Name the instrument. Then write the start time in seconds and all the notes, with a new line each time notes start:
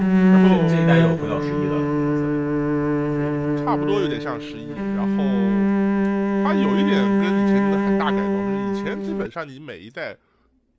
cello
0.00 F#3
0.57 E3
1.16 D3
4.76 G3